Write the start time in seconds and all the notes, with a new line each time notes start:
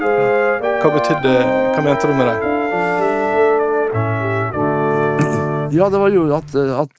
0.00 G#3 G#4 C5 F5
0.58 A#3 G4 D5 G5
0.92 F4
1.21 C4 D#4 C5
1.81 C#4 E4 A#4
2.13 A4
2.41 D4 F5
2.69 F3 D4
2.98 G3 E5
3.33 A3
3.59 D5
3.93 A2 C#4 E5
4.19 G4
4.48 D3 A3 F#4 D5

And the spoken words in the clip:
Hva betydde Hva mente du med det? Ja, det var jo at, at,